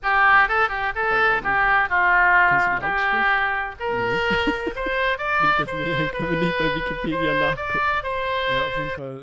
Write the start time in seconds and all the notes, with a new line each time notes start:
0.02 G4
0.48 A4
0.69 G4
0.95 A4
1.43 G4
1.89 F4
2.80 G4
3.79 A#4
4.75 C5
5.18 D5
5.66 C5
6.13 B4
7.11 C5
7.56 D5
8.03 C5